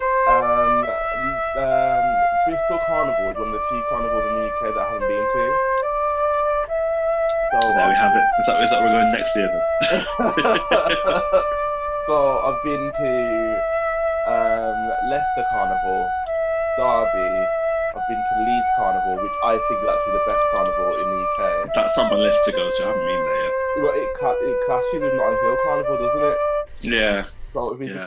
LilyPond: \new Staff \with { instrumentName = "flute" } { \time 4/4 \tempo 4 = 72 c''8 d''8 e''4 f''4 e''4 | d''2 c''4 d''4 | e''4 g''4 f''4 e''4 | d''2.~ d''8 e''8~ |
e''4. fis''2 e''8~ | e''4. fis''4. d''4~ | d''2 e''8 d''8 c''4~ | c''4 b'4 c''4 d''4 | }